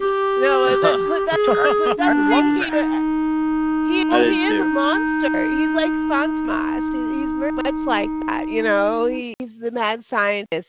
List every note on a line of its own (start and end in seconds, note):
0.00 1.30 G4
1.31 1.97 G#4
1.97 2.63 D4
2.66 9.21 D#4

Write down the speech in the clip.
No, but that, but that's but that's the I thing. He that. he I well, he is a monster. He's like Fantomas. He, he's very much like that. You know, he, he's the mad scientist.